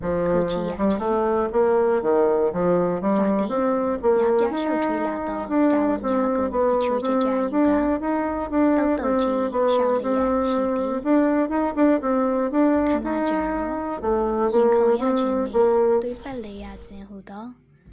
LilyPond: \new Staff \with { instrumentName = "bassoon" } { \time 4/4 \tempo 4 = 120 f4. g8 a4 ais4 | dis4 f4 g4 c'4 | ais4 dis'2 d'4 | c'4 b4 c'4 d'4 |
dis'4 d'4 c'4 b4 | c'2 d'4 dis'8 d'8 | c'4 d'4 dis'2 | a4 ais4 c'4 ais4 | }